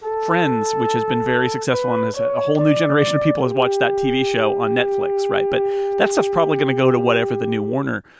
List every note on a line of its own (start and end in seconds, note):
0.01 1.70 A4
1.70 2.13 B4
2.14 2.56 C#5
2.56 3.42 D5
3.42 7.92 G4